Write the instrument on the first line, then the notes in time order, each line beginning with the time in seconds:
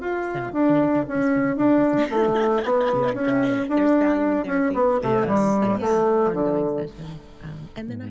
bassoon
0.00 F4
0.53 D4
1.07 C#4
1.56 D4
2.10 A3
2.63 B3
3.13 C#4
3.68 D4
4.46 C#4
4.73 B3
5.02 A3
5.27 G3
5.80 A3
6.32 D3